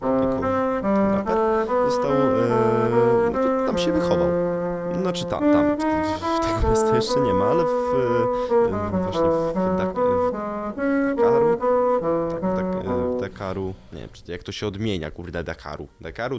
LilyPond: \new Staff \with { instrumentName = "bassoon" } { \time 4/4 \tempo 4 = 145 c4 c'4 g4 a4 | b4 c'4 a4 ais4 | c'4 f2.~ | f4 d'4 dis'4 e'4 |
a4 b2.~ | b8 ais8 gis8 fis8 e4 fis4 | b4 gis4 cis'4 ais4 | b4 e4 fis4 b,4 | }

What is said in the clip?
jako ten raper, został, e, no to tam się wychował. Znaczy tam, tam, w, w tego miasta jeszcze nie ma, ale w, e, właśnie w, Dak- w Dakaru, tak, w, Dak- e, w Dakaru, nie wiem, jak to się odmienia, kurde, Dakaru, Dakaru,